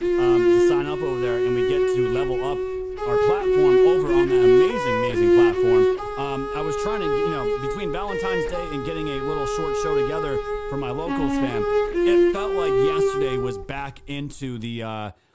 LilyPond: \new Staff \with { instrumentName = "viola" } { \time 4/4 \tempo 4 = 141 f'2 fis'2~ | fis'2. gis'4 | fis'4. f'8 fis'4 b'4 | f'4 fis'4 gis'2~ |
gis'2. ais'4 | gis'1~ | gis'2 cis'4 gis'4 | f'4 g'2. | }